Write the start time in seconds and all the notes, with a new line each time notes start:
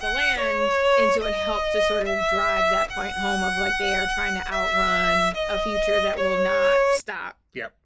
0.00 F#5
0.37 C#5
1.21 D#5
2.05 E5
2.89 F#5
4.51 E5
5.33 D#5
6.17 C#5